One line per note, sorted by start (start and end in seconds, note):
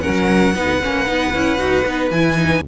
0.00 0.54 C#4
0.00 0.54 A#4
0.00 2.09 F#5
0.07 0.55 F#3
0.55 0.81 B3
0.55 0.81 D#4
0.55 2.61 B4
0.82 1.09 A#3
0.82 1.06 C#4
1.06 1.34 B3
1.06 1.32 D#4
1.34 1.58 C#4
1.34 1.58 E4
1.58 1.84 D#4
1.58 1.84 F#4
1.86 2.10 B3
1.86 2.12 D#4
2.10 2.61 E3
2.10 2.36 E4
2.10 2.61 G#5
2.36 2.61 D#4